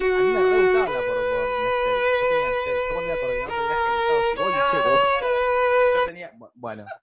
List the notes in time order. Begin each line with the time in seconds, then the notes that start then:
0.00 F#4
0.86 B4
3.49 A#4
4.36 C#5
5.21 B4